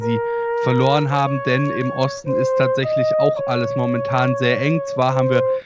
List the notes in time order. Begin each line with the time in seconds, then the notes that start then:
0.00 A#4
1.10 C#5
2.25 C5
2.82 D#5
3.35 C#5
5.05 C5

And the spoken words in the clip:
sie verloren haben, denn im Osten ist tatsächlich auch alles momentan sehr eng. Zwar haben wir